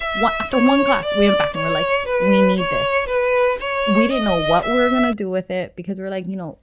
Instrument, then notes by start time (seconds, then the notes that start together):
violin
0.00 E5
0.51 C#5
1.02 D5
1.54 C#5
2.05 B4
2.57 C#5
3.06 B4
3.60 C#5
4.09 D#5
4.62 E5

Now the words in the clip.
What, after one class, we went back and we're like, we need this. We didn't know what we are to do with it because we're like, you know,